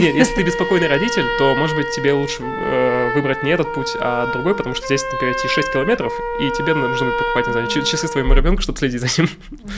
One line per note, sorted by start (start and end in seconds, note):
0.00 2.39 A#4
2.41 3.61 A4
3.62 4.81 A#4
4.81 5.99 C5
5.99 8.39 A#4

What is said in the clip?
Нет, если ты беспокойный родитель, то, может быть, тебе лучше э, выбрать не этот путь, а другой, потому что здесь, например, идти 6 километров, и тебе нужно будет покупать, не знаю, часы своему ребенку, чтобы следить за ним.